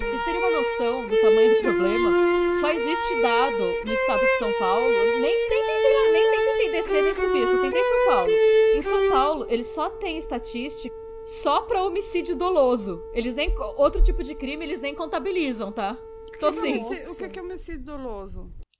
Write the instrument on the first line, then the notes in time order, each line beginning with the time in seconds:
violin
0.00 A#4
1.09 A4
1.64 F4
2.73 A#4
3.87 C5
4.41 A#4
5.48 A4
6.88 G4
7.17 F#4
7.71 B4
8.25 A4
8.84 G4
9.35 A4